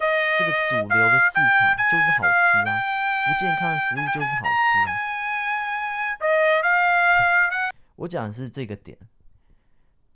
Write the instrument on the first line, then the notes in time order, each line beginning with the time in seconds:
trumpet
0.00 D#5
0.89 F5
1.34 G5
1.77 G#5
2.22 F5
2.65 G5
3.96 G#5
4.07 G5
4.19 G#5
4.43 A#5
4.86 G#5
6.20 D#5
6.62 F5
7.50 F#5